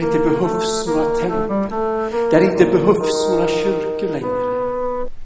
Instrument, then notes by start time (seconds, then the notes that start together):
bassoon
0.00 A#3
0.42 A3
0.86 A#3
1.28 A3
1.48 G3
1.69 A3
2.11 A#3
2.53 A#2
2.98 D#3
4.20 B3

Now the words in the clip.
det inte behövs några tempel. Där det inte behövs några kyrkor längre.